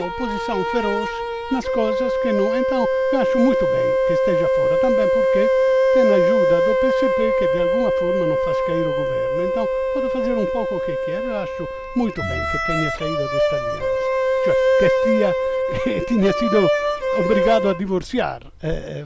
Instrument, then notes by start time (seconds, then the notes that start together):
violin
0.00 A#4
1.64 C5
12.16 E5
12.99 D5
13.79 C5
16.21 D5
17.00 C5